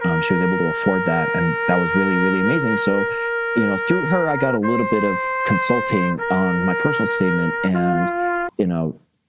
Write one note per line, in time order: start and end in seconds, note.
0.00 4.62 A#4
4.63 6.17 C5
6.18 7.72 A#4
7.73 8.49 F4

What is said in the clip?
Um, she was able to afford that, and that was really, really amazing. So, you know, through her, I got a little bit of consulting on my personal statement, and you know,